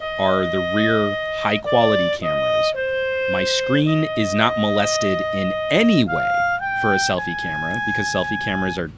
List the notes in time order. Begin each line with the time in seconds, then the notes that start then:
0.00 D#5
1.64 D5
2.21 D#5
2.74 C5
3.85 D#5
6.06 F5
6.59 G5
7.16 G#5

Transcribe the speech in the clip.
are the rear high quality cameras. My screen is not molested in any way for a selfie camera because selfie cameras are